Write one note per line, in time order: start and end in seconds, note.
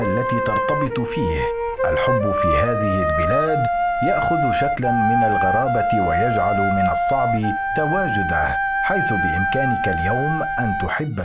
0.00 0.87 C5
0.89 1.76 A#4
1.77 2.19 C5
2.19 2.63 D5
2.63 3.46 D#5
3.46 4.77 F5
4.82 5.65 G5
5.65 7.39 F5
7.41 10.89 G5